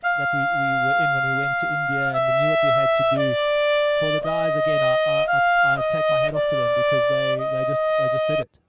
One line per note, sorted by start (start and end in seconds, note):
0.02 2.13 F5
2.13 3.16 E5
3.16 4.22 D5
4.22 5.27 D#5
5.27 5.77 F5
5.77 6.30 D#5
6.33 7.37 D5
7.37 8.42 D#5